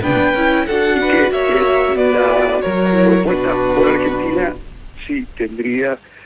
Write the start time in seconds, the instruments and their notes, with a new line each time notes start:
0.00 cello B3, viola D4, violin B4 G5
0.33 cello C#4, viola E4
0.66 cello D4, viola F#4, violin A4 F#5
1.01 violin B4
1.30 cello A#3, violin C#5 E5
1.95 cello B3, violin B4 D5
2.61 cello F#3, violin A#4 C#5
2.92 viola E4
3.26 cello B2, viola D4, violin F#4 B4